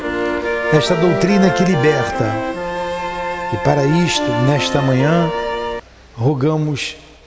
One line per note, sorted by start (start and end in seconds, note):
0.00 0.39 A#2
0.00 0.42 D4
0.00 0.43 F4
0.00 0.43 A#4
0.39 0.82 A#3
0.39 0.82 F4
0.39 1.27 A#4
0.39 0.86 D5
0.82 1.05 A3
0.82 1.24 G4
0.82 1.27 E5
1.05 1.26 G3
1.27 1.69 A3
1.27 2.12 F4
1.27 1.69 C5
1.27 1.69 F5
1.69 2.11 A#3
1.69 2.10 D5
1.69 2.55 G5
2.10 2.53 C4
2.10 2.54 E4
2.10 4.11 C5
2.53 3.69 F3
2.53 5.80 F4
2.53 4.97 A5
3.72 4.14 F4
4.12 4.55 D4
4.12 4.54 D5
4.54 4.97 C4
4.54 4.97 D#5
4.97 5.80 A#3
4.97 5.80 D5
4.97 5.80 A#5